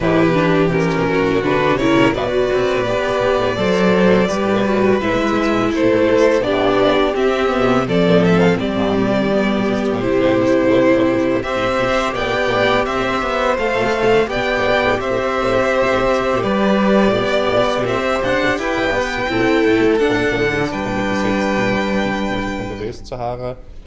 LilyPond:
<<
  \new Staff \with { instrumentName = "violin" } { \time 4/4 \tempo 4 = 84 b'4 ais'4 b'8 cis''8 d''4~ | d''2. e''4 | c''4 d''4 e''4 d''8 e''16 f''16 | d''2 c''2 |
e''4 g''4 e''4 f''4 | g''4 e''2 d''4~ | d''4 e''8 fis''8 g''2 | fis''4 g''2. | }
  \new Staff \with { instrumentName = "violin" } { \time 4/4 g'4. fis'4 ais'8 b'4~ | b'4 c''4 b'2 | a'4 g'2 a'4 | g'1 |
c''4 d''4 c''2 | d''4 c''2 b'4 | d''4 c''4 b'4 a'4~ | a'4 b'2. | }
  \new Staff \with { instrumentName = "viola" } { \time 4/4 e'8 d'8 cis'4 d'8 e'8 fis'4 | g'4 a'4 g'8 fis'8 e'4~ | e'4 d'4 c'8 b8 c'4~ | c'4 b4 e'2 |
g'2. a'4 | g'1~ | g'2. e'4 | d'1 | }
  \new Staff \with { instrumentName = "cello" } { \time 4/4 e2 d8 cis8 b,8 c'8 | b4 fis4 g4 gis4 | a4 b4 c'4 f4 | g2 c2 |
c'4 b4 c'8 b8 a4 | b4 c'2 g4 | b4 c'8 d'8 e'8 b8 c'8 a8 | d'8 d8 g2. | }
>>